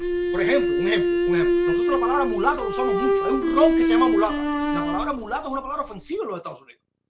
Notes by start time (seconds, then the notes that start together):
0.00 F4
2.58 G4
3.42 E4
4.27 D4